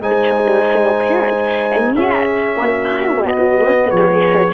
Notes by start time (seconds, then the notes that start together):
0.00 G#3 D#4 C5 G#5
1.94 C#4 G#4 E5
2.60 A#3 F#4
3.24 B3 D#5
3.89 F3 G#4 C#5